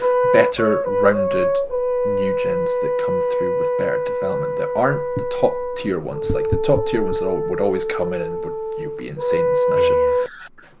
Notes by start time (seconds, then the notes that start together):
0.00 B4
0.57 C#5
0.84 B4
1.11 C#5
1.69 B4
6.11 A4
9.16 B4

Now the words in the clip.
better rounded new gens that come through with better development that aren't the top tier ones. Like the top tier ones that all, would always come in and would you be insane and smash yeah, it. yeah.